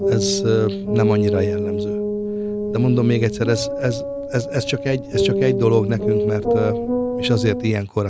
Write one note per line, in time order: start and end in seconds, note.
0.00 0.86 G3
0.86 3.43 G#3
3.43 5.12 C#4
5.12 5.98 G3
5.99 6.42 G#3
6.44 6.86 A#3
6.86 7.71 B3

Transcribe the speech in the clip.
ez nem annyira jellemző. De mondom még egyszer, ez, ez, ez, ez, csak, egy, ez csak egy dolog nekünk, mert és azért ilyenkorra